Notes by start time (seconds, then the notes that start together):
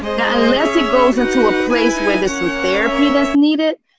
0.00 G#3 G#4 C5 D#5
0.57 C#4 C#5 E5
1.11 D#4 F#4 B4 F#5
1.69 E4 G#5
1.94 D#4
2.23 A#3 C#4 C#5 F#5
2.82 E5